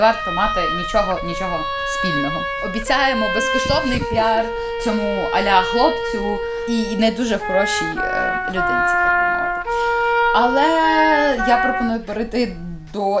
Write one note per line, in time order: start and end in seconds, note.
0.00 1.13 D#5
1.15 2.85 C#5
2.86 3.99 C5
3.99 7.39 A#4
7.39 7.95 G#4
7.95 8.52 F#4
8.55 9.65 F4
9.65 10.78 A#4
10.81 11.37 G#4
11.37 11.93 F#4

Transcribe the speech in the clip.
варто мати нічого, нічого спільного. Обіцяємо безкоштовний піар цьому аля хлопцю і не дуже хорошій е, людинці, так би мовити. Але я пропоную перейти до